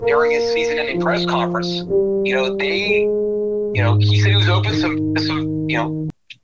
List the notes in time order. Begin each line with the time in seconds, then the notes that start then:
0.01 A#3
0.92 F3
1.88 G3
2.84 G#3
3.74 G#2
4.68 D#3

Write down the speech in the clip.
during his season-ending press conference, you know they, you know, he said he was open to some, some, you know,